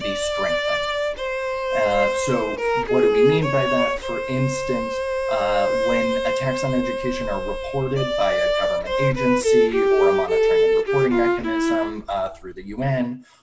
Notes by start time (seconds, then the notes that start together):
0.00 D5
1.17 C5
2.57 A#4
2.87 G#4
3.42 C#5
4.01 C5
7.95 D5
8.85 C5
9.15 B4
9.43 A4
9.72 G4
10.28 A4
10.85 G4
11.11 F4
11.43 E4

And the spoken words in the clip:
be strengthened. Uh, so, what do we mean by that? For instance, uh, when attacks on education are reported by a government agency or a monitoring and reporting mechanism uh, through the UN